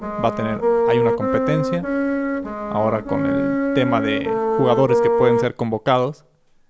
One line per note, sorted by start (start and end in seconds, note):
0.00 0.60 G#3
0.60 1.18 A#3
1.18 1.79 C4
1.82 2.42 C#4
2.43 3.04 G#3
3.04 4.23 C#4
4.23 4.84 A3
4.87 5.45 A#3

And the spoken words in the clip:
Va a tener, hay una competencia ahora con el tema de jugadores que pueden ser convocados.